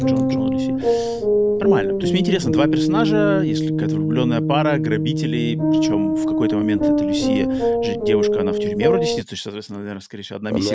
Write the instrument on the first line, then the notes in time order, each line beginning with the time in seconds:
tuba
0.00 C4
0.83 A#3
1.20 G#3
1.62 G3
2.01 F3
2.43 D#3
5.59 D#4
6.80 D4
7.21 C4
7.59 A#3
7.99 G#3
8.80 A#3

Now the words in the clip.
Джон, Джон, Люси. Нормально. То есть мне интересно, два персонажа, если какая-то влюбленная пара, грабителей, причем в какой-то момент это Люсия, девушка, она в тюрьме вроде сидит, то есть, соответственно, наверное, скорее всего, одна миссия.